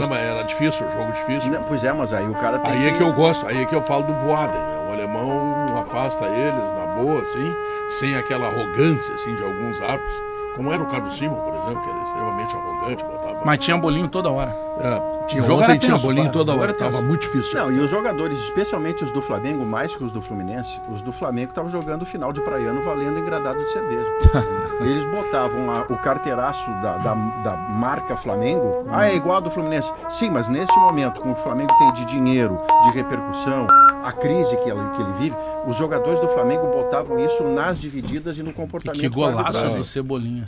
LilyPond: \new Staff \with { instrumentName = "trombone" } { \time 4/4 \tempo 4 = 51 dis'2 d'4 dis'4~ | dis'8 d'8 dis'4 gis'2~ | gis'4 cis'8 dis'8 f'4 dis'8 cis'8 | dis'2 gis'2~ |
gis'4 fis'2 gis'4 | a'4 gis'4 fis'2 | b8 cis'8 dis'8 e'8 fis'8 dis'8 e'8 dis'8 | cis'4 b8 cis'8 dis'8 b4 ais8 | }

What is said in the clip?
não, mas era difícil, jogo difícil. Não, mano. pois é, mas aí o cara tem Aí é que eu gosto, aí é que eu falo do Voaden, né? O alemão afasta eles na boa, assim, sem aquela arrogância, assim, de alguns árbitros. Como era o Carlos Simon, por exemplo, que era extremamente arrogante, botava. Mas tinha bolinho toda hora. É, tinha, O jogo ontem tinha tenso, bolinho toda hora, era tenso. tava muito difícil. Não, e os jogadores, especialmente os do Flamengo, mais que os do Fluminense, os do Flamengo estavam jogando o final de praiano valendo engradado de cerveja. Eles botavam a- o carteiraço da, da, da marca Flamengo. Ah, é igual a do Fluminense. Sim, mas nesse momento, com o Flamengo tem de dinheiro, de repercussão, a crise que ele, que ele vive, os jogadores do Flamengo botavam isso nas divididas e no E comportamento que do golaço do Cebolinha.